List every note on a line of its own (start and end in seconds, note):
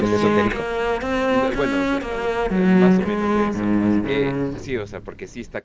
0.00 0.50 G#3
0.52 1.01 A#3
1.01 1.51 C4
1.54 2.01 C#4
2.01 2.50 A#3
2.50 3.00 F#3
3.04 3.54 G#3
3.54 4.03 G#2
4.03 4.54 C#3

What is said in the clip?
¿Del siento- esotérico? Bueno, de- más o menos de eso. Eh, sí, o sea, porque sí está